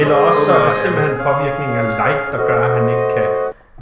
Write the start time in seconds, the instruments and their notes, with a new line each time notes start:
0.00 tuba G#3, trombone G#4, horn C5, trumpet D#5
1.15 tuba C#4, horn C#5, trumpet F5
2.36 tuba A3, trombone F#4, horn C5, trumpet D#5